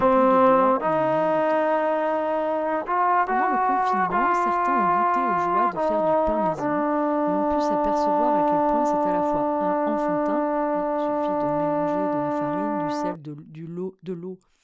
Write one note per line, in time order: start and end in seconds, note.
0.00 0.80 C4
0.80 2.85 D#4
2.86 3.27 F4
3.27 4.09 F#4
4.11 5.75 F4
5.75 6.57 D#4
6.58 13.15 D4